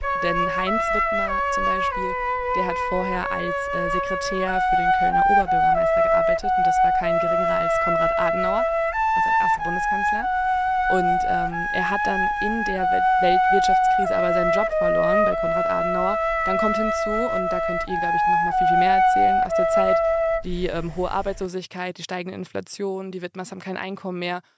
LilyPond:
\new Staff \with { instrumentName = "flute" } { \time 4/4 \tempo 4 = 94 cis''4 e''4 cis''4 b'4~ | b'4 cis''2 fis''4 | g''8 fis''8 e''4 fis''4 e''4~ | e''2 a''4 gis''4 |
fis''2 gis''2 | fis''2 e''4 dis''4 | e''1 | gis''4 fis''4. e''4. | }